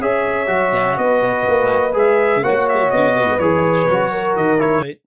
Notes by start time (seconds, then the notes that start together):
0.00 C#4 G#4 C#5 E5
0.46 F#3 F#4
0.97 B3 B4 D#5
1.47 A#3
1.93 G#3 G#4 E5
2.42 A#3 F#4 C#5 F#5
2.68 E5
2.90 B3 D#5
3.16 B4
3.39 E3 G#4 C#5
3.89 F#3 F#4
4.12 A#4
4.36 D#3 D#5
4.58 E4 C#5